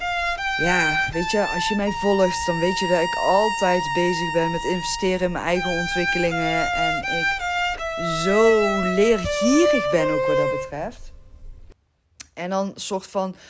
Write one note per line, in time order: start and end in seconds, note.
0.00 0.37 F5
0.37 1.11 G5
1.12 1.85 A5
1.85 5.54 A#5
5.54 6.28 G5
6.30 7.02 F5
7.02 7.39 G5
7.39 7.76 F5
7.78 9.24 E5
9.24 9.96 D5
9.96 10.70 C5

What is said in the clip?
ja, weet je, als je mij volgt, dan weet je dat ik altijd bezig ben met investeren in mijn eigen ontwikkelingen. En ik zo leergierig ben ook wat dat betreft. En dan soort van